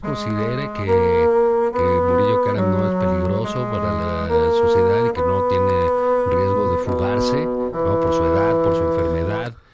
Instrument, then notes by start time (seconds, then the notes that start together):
bassoon
0.03 G#3
0.86 A#3
1.72 B3
2.56 F#3
3.42 G#3
4.28 A#3
5.14 B3
6.84 B2
7.71 E3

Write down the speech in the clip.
considere que, que Murillo Karam no es peligroso para la sociedad y que no tiene riesgo de fugarse, ¿no? Por su edad, por su enfermedad,